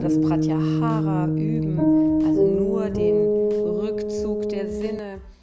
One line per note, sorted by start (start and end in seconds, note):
0.00 1.76 D#3
1.77 2.34 D#4
2.34 2.93 G3
2.94 4.99 G#3